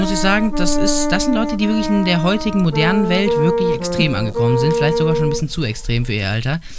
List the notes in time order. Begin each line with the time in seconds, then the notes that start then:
0.00 D#4
0.50 D4
1.58 D#4
2.71 A3
3.23 A#3
3.78 F3
4.33 A#3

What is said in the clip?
muss ich sagen, das ist, das sind Leute, die wirklich in der heutigen modernen Welt wirklich extrem angekommen sind. Vielleicht sogar schon ein bisschen zu extrem für ihr Alter.